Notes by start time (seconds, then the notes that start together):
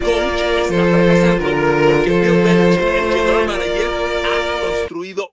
0.00 A#3 F4 A#4 D5
0.69 F3 A4 C5
1.39 D3 A#4
2.06 F3 A4 C5
2.78 A3 C5
3.47 A#3 A#4 D5